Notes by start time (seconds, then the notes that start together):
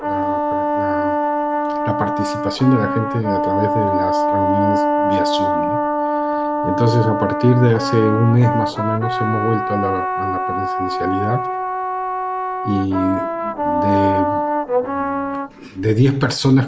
0.00 D4
2.59 C#4
3.22 D4
7.75 C#4
8.40 D4
8.75 E4
9.01 F#4
12.92 E4
13.56 D4
14.67 B3
14.85 C#4